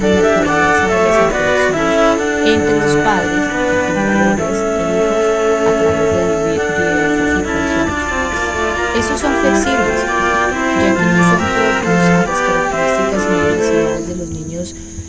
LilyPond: <<
  \new Staff \with { instrumentName = "clarinet" } { \time 4/4 \tempo 4 = 137 d''8 e''8 fis''4 e''4 d''4 | e''4 fis''2.~ | fis''4 g''4 e''2~ | e''2. fis''4~ |
fis''4 a''2. | ais''8 a''8 g''4 f''8 g''4.~ | g''4 a''4 g''4 f''4 | g''4 e''4 d''4 c''4 | }
  \new Staff \with { instrumentName = "viola" } { \time 4/4 a'4 d''4 cis''4 b'4 | a'1 | b'2 a'2~ | a'1~ |
a'2 d''2~ | d''4 g'4 c''4 d''4 | c''4. d''8 e''4 c''4 | d''4 c''4 a'2 | }
  \new Staff \with { instrumentName = "cello" } { \time 4/4 fis'8 g'8 a'4. g'8 fis'4 | e'4 d'2.~ | d'2 cis'2~ | cis'2. d'4~ |
d'4 e'4 f'2~ | f'4 e'4 f'2 | e'4 f'4 ais'4 a'4 | g'2 f'4 e'4 | }
  \new Staff \with { instrumentName = "cello" } { \time 4/4 d'2 a4 b4 | cis'4 d'4 d4 d'4 | b4 g4 a2~ | a2. d'4~ |
d'4 cis'4 d'8 c'8 ais8 a8 | ais8 a8 ais8 g8 a4 ais4 | c'4 f4 c'4 f4 | b4 c'4 d'4 a4 | }
>>